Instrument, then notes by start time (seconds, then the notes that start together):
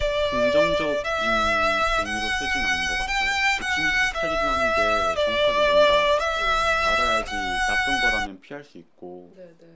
violin
0.00 D5
1.03 E5
2.05 F#5
3.07 G5
3.61 F#5
4.14 E5
5.15 D5
6.19 E5
7.27 F#5